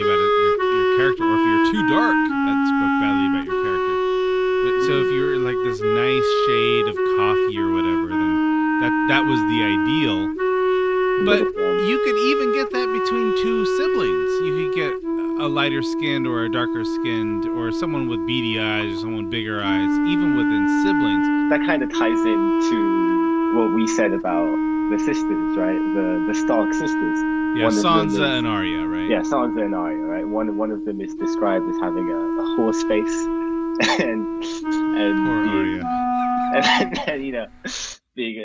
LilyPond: \new Staff \with { instrumentName = "clarinet" } { \time 4/4 \tempo 4 = 52 gis'8 fis'8 e'8 dis'8 cis'4 fis'4~ | fis'4 gis'4 fis'8 e'8 dis'4~ | dis'4 fis'4 gis'4 fis'4~ | fis'4 e'2.~ |
e'4 d'2 e'4~ | e'4 dis'2.~ | dis'2. e'4~ | e'2 dis'4 b4 | }